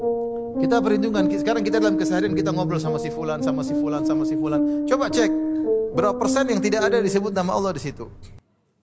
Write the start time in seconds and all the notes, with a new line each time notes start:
0.00 A#3
0.54 C4
1.14 D4
1.70 D#4
2.27 D#3
2.83 A#3
3.39 C4
3.66 D4
3.94 D#4
4.51 D4
5.09 D#4
5.64 A3
5.94 B3
6.21 C4
6.77 G3